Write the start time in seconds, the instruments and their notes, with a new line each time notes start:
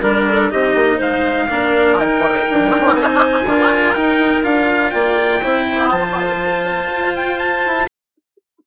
0.00 bassoon G3, cello D4, clarinet A#4, trumpet A#4
0.28 clarinet A4
0.50 bassoon C4, cello D#4, clarinet G4, trumpet D#5
0.74 bassoon A#3
0.95 bassoon G#3, clarinet C5, trumpet F5
1.48 bassoon A#3, cello D4, clarinet A#4
1.96 cello D#4, bassoon D#4, trumpet G5
2.49 bassoon D4
2.94 bassoon C4, clarinet C5, trumpet G#5
3.45 bassoon D4, cello F4, clarinet A#4
3.94 cello D#4, bassoon D#4, trumpet G5
4.43 bassoon D4, cello F4, trumpet F5
4.90 bassoon A#3, clarinet D5, trumpet G5
5.42 bassoon C4, cello E4, clarinet C5
5.90 bassoon F3, cello F4, trumpet A5
6.91 bassoon F4
7.15 trumpet G5
7.38 trumpet A5
7.65 bassoon E4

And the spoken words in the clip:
Kyllä, samat suunnitelmat. Ai Pori tulla. Porin, Porin sun perheen luo. Rauhallisin tunne.